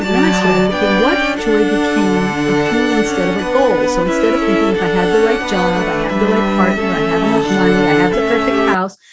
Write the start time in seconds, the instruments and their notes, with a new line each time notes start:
0.00 cello F#3, viola F#4, violin D5 A5
0.70 cello B3, viola D4, violin G5
1.04 cello C#4
1.36 cello D4, violin A4 F#5
2.04 cello D3
2.72 cello D4
3.05 cello C#4
3.39 cello B3, violin B4
4.05 cello C#4, viola E4, violin E5
4.40 violin A4
4.74 viola D4, cello D4, violin F#5
5.11 cello C#4
5.41 cello B3, violin B4
5.74 cello A3
6.08 cello G3, violin E5
6.75 cello A3, viola C#4, violin A4
7.43 cello D3, viola D4, violin F#5
8.11 cello A3, viola C#4, violin E5
8.48 violin G4